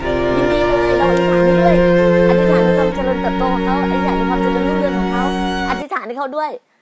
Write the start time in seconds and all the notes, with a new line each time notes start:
0.00 C3 F4 A#4 D5
0.53 A#2
1.00 F3 C5
1.97 A4
2.43 D#4
2.90 F#3 C#4 A#4
4.87 F#5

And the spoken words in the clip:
ยินดีเลยเราอธิษฐานให้ด้วยอธิษฐานในความเจริญเติบโตของเขาอธิษฐานในความเจริญรุ่งเรืองของเขาอธิษฐานให้เขาด้วย